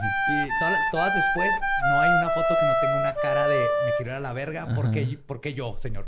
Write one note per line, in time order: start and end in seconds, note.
0.00 0.45 G5
0.48 0.93 A5
0.94 1.36 G5
1.36 1.58 A5
1.60 1.81 G5
1.81 2.23 F5
2.23 3.13 E5
3.14 4.04 D5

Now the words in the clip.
Y todas después, no hay una foto que no tenga una cara de me quiero ir a la verga. ¿Por qué, yo, señor?